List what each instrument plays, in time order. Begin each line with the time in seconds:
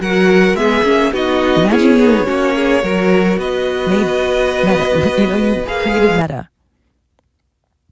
0.00 cello F#3, viola F#4, violin A#4 F#5
0.53 cello G#3, viola B3, violin G#4 E5
0.82 cello A#3, viola C#4
1.12 cello B3, viola D#4, violin F#4 D#5
1.69 cello C#4, viola E4, violin G#4 C#5
1.99 cello B3, viola D#4
2.25 cello A#3, viola C#4, violin F#4
2.55 violin G#4
2.81 cello F#3, viola F#4, violin A#4
3.37 cello B3, violin B4 D#5
5.65 cello A#3, viola G#4, violin F5
5.92 cello G#3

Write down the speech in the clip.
Imagine you made Meta, you know, you created Meta.